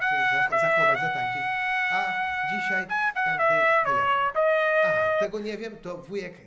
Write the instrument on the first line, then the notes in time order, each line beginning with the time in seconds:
trumpet
0.00 F#5
0.50 E5
0.94 F#5
2.88 G#5
3.14 F#5
3.38 E5
3.84 C#5
4.35 D#5